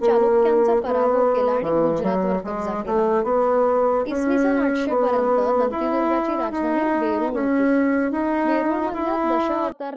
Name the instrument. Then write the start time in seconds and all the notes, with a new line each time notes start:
bassoon
0.00 A#3
0.85 B3
1.61 E3
2.02 F#3
2.43 G#3
2.85 A3
3.23 B3
4.09 C#4
4.88 B3
5.70 E4
6.51 D#4
7.33 C#4
8.11 D#4
8.93 E4